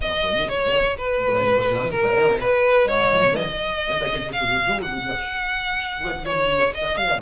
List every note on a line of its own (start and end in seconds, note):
0.01 0.48 D#5
0.48 0.96 C#5
0.97 1.90 B4
1.90 2.38 A#4
2.40 2.88 B4
2.88 3.35 C#5
3.35 4.31 D#5
4.32 4.80 F5
4.81 6.25 F#5
6.25 6.73 C#5
6.74 6.97 D#5
6.97 7.19 F5